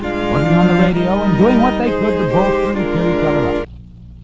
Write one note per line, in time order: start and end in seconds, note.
0.00 0.46 G#3
0.00 0.92 D4
0.00 0.91 F4
0.00 0.93 F5
0.47 0.92 F3
0.91 1.83 G3
0.91 2.73 D#4
0.91 1.82 A#4
0.91 1.85 D#5
1.85 3.65 G#3
1.85 2.30 G#4
1.85 2.76 C5
2.30 2.73 G4
2.73 3.64 D4
2.73 3.64 F4
2.73 3.65 A#4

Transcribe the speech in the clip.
working on the radio, and doing what they could to bolster and cheer each other up.